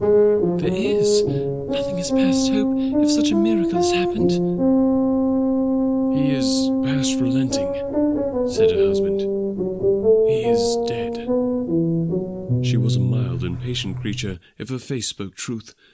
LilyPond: \new Staff \with { instrumentName = "tuba" } { \time 4/4 \tempo 4 = 144 gis4 f8 fis8 gis4 cis4 | cis'4 c'2 d'4 | e'4 f'4 f4 c'4~ | c'1~ |
c'2 cis'4 d'8 cis'8 | b8 a8 g2 fis8 g8 | a4 ais2 b4 | e4 fis4 b,2 | }